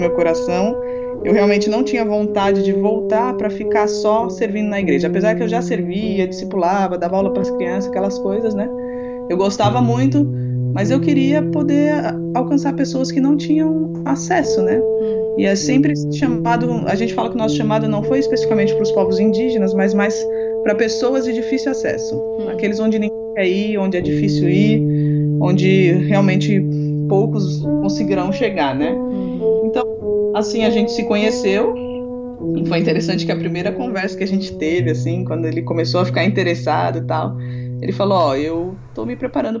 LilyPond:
\new Staff \with { instrumentName = "tuba" } { \time 4/4 \tempo 4 = 50 b4 gis4 g4 gis8 fis8 | f4 fis4 b2 | b,4 e2. | a4 d8 e8 fis8 d8 a4~ |
a1 | d2. d'8 cis'8 | b8 a8 gis8 ais8 b4 e4 | fis4 b,2. | }